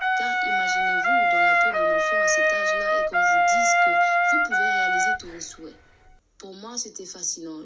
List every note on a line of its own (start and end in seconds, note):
0.00 1.03 F#5
1.03 1.72 F5
1.73 3.11 D#5
3.13 4.50 F5
4.50 5.19 F#5